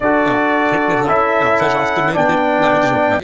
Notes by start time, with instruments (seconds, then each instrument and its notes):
0.00 tuba D4, trombone F#4, horn A4, trumpet D5
1.07 tuba C#4, trombone E4, trumpet E5
1.59 trumpet F#5
2.13 tuba B3, trombone D4, horn D5, trumpet G5